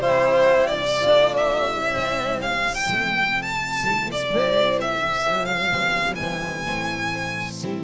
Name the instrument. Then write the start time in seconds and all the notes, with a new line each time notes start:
violin
0.00 C5
0.66 D5
1.36 E5
2.41 F5
2.74 G5
3.42 A5
4.11 D5
4.81 E5
5.45 F5
6.15 G#5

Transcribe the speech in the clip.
my soul and sing, sing His praise aloud, sing